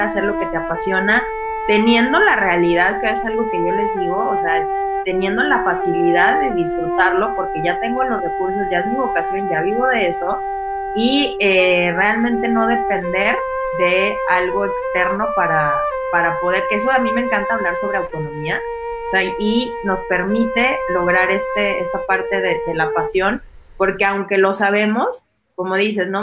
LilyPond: \new Staff \with { instrumentName = "flute" } { \time 4/4 \tempo 4 = 83 e'4 a'2. | g'8 a'4 g'4. fis'4 | g'4 f'4 g'2~ | g'1 |
gis'4 g'4 c''2 | b'8 c''8 d''4 c''2~ | c''4 ais'2. | c''2~ c''8 ais'4 a'8 | }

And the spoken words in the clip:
hacer lo que te apasiona, teniendo la realidad, que es algo que yo les digo, o sea, es teniendo la facilidad de disfrutarlo, porque ya tengo los recursos, ya es mi vocación, ya vivo de eso, y eh, realmente no depender de algo externo para, para poder, que eso a mí me encanta hablar sobre autonomía, sea, y nos permite lograr este, esta parte de, de la pasión, porque aunque lo sabemos, como dices, ¿no?